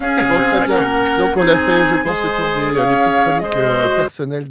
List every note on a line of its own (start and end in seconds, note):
0.00 0.34 C#4
0.00 1.36 C#4
0.00 0.69 G#4
0.00 0.66 F5
0.36 0.68 C4
0.68 1.36 A#3
0.68 1.36 A#4
0.68 1.37 F#5
1.36 2.05 C4
1.36 2.04 D#4
1.36 2.04 G#4
1.36 2.74 G#5
2.04 2.71 G#3
2.04 3.75 G#4
2.04 2.72 C5
2.71 3.39 C#4
2.71 3.41 C#5
2.71 3.39 F5
3.39 4.08 G#3
3.39 4.08 C5
3.39 4.07 D#5
3.75 4.08 F#4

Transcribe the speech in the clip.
Bon, très bien. Donc, on a fait, je pense, le tour des, euh, des petites chroniques euh, personnelles